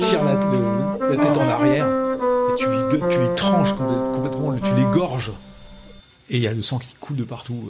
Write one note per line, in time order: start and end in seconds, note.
0.00 0.18 A3
0.18 0.98 G3
0.99 1.15 C4
1.15 1.35 D4
1.38 1.57 D#4
1.57 1.77 D4
1.77 2.17 C4
2.18 2.58 B3
2.58 2.98 C4
3.00 3.40 F3
3.40 3.76 G3
3.76 4.56 C3
4.61 5.01 G3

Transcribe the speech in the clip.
tires la, le- la tête Oh. en arrière et tu lui, tu lui tranches complè- complètement, tu l'égorges et il y a le sang qui coule de partout.